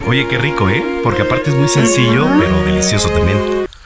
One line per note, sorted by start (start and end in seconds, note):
0.00 1.80 A#3
0.00 1.10 C#4
0.00 1.48 F4
0.00 1.09 A#4
1.09 1.45 D#4
1.09 1.43 C5
1.43 2.18 F4
1.43 1.83 A#4
1.43 2.16 C#5
1.83 2.20 G#3
1.83 2.93 C#5
2.20 2.91 F#3
2.20 2.93 A#4
2.20 3.66 D#5
2.91 3.64 G#3
2.91 3.29 G#4
2.91 3.66 C5
3.33 3.66 F#4